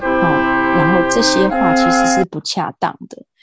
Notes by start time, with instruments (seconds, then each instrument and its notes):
0.00 bassoon C3, clarinet E4, oboe G4, flute C5
1.14 clarinet D#4
1.49 bassoon C4, clarinet C4, oboe G#4, flute F5